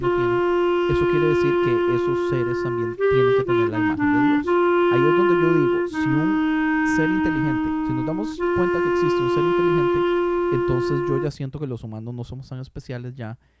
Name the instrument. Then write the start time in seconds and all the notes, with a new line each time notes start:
clarinet
0.01 F4
2.97 G4
3.45 F4
3.70 D#4
3.95 D4
4.43 F4
5.89 D#4
8.37 F4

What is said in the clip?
no tienen, eso quiere decir que esos seres también tienen que tener la imagen de Dios. Ahí es donde yo digo, si un ser inteligente, si nos damos cuenta que existe un ser inteligente, entonces yo ya siento que los humanos no somos tan especiales ya.